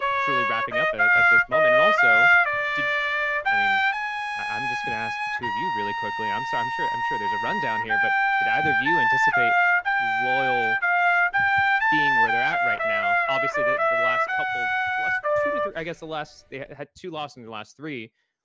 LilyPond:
\new Staff \with { instrumentName = "trumpet" } { \time 4/4 \tempo 4 = 122 cis''4. dis''8 f''4 dis''4 | f''4 d''2 g''4 | gis''2. ais''4~ | ais''1 |
g''2 a''4 f''4 | g''2 f''4 g''4 | a''4 g''8 f''8 e''8 f''8 e''8 d''8 | e''4 fis''2 d''4 | }